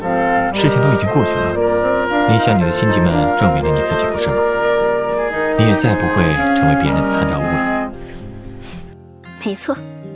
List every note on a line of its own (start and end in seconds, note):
0.00 0.50 F3
0.00 0.54 C4
0.00 0.52 A4
0.00 0.54 F5
0.50 1.02 G3
0.50 1.05 G4
0.50 1.06 A#4
0.50 1.54 D#5
1.03 1.54 A3
1.03 5.30 F4
1.03 1.58 C5
1.54 1.80 A#3
1.54 2.06 D5
1.60 2.59 A#4
1.81 2.07 C4
2.09 2.36 D4
2.09 2.60 F5
2.37 2.59 D#4
2.59 2.85 F4
2.59 3.08 A4
2.59 3.12 C5
2.86 3.10 D#4
3.08 3.36 D4
3.08 3.60 A#4
3.08 3.64 F5
3.37 3.60 C4
3.60 3.86 A#3
3.60 4.12 C5
3.60 4.16 D#5
3.88 4.14 A3
4.12 5.32 A#3
4.12 5.16 A#4
4.12 5.29 D5
5.16 5.55 G#4
5.29 5.82 D#3
5.29 6.33 D#4
5.29 5.81 D#5
5.56 5.82 G4
5.82 6.33 G#3
5.82 6.86 G#4
5.82 6.34 C5
6.35 7.39 C#4
6.35 6.83 C#4
6.35 6.87 F5
6.83 7.34 G3
6.83 7.38 A#4
6.89 7.92 D#5
7.38 7.93 G#3
7.38 7.90 C4
7.38 7.90 G#4